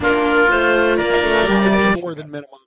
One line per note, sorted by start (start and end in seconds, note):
0.00 0.47 A#3
0.00 0.48 D4
0.00 0.96 F4
0.00 0.50 A#4
0.48 0.99 A3
0.48 1.46 F4
0.48 0.97 C5
0.96 1.23 A#3
0.96 1.70 A#4
0.96 1.95 D5
1.23 1.48 A3
1.46 1.95 G3
1.46 1.71 G4
1.72 1.95 A#4
1.72 1.95 D5